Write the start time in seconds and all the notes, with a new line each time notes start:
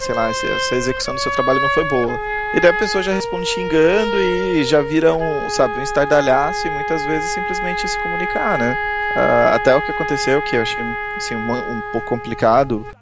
0.00 C5
1.04 C#5
2.07 G#4
3.10 A#4
5.18 G#4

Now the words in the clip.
sei lá, essa execução do seu trabalho não foi boa. E daí a pessoa já responde xingando e já vira um, sabe, um estardalhaço e muitas vezes simplesmente se comunicar, né? Uh, até o que aconteceu, que eu achei assim, um, um, pouco complicado.